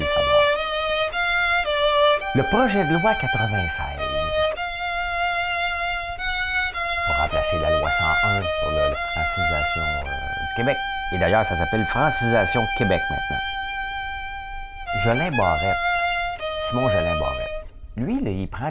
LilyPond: \new Staff \with { instrumentName = "violin" } { \time 4/4 \tempo 4 = 109 d''4 dis''4 f''4 d''4 | g''2.~ g''16 dis''8.~ | dis''16 f''2. fis''8.~ | fis''16 f''4 dis''4 f''4 dis''8.~ |
dis''16 f''2 g''4.~ g''16~ | g''1~ | g''2. f''8 g''16 gis''16 | f''4.~ f''16 dis''2~ dis''16 | }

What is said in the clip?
le savoir. Le projet de loi 96 pour remplacer la loi 101 sur la francisation euh, du Québec. Et d'ailleurs, ça s'appelle Francisation Québec maintenant. Jolin Barrette, Simon Jolin Barrette, lui, il prend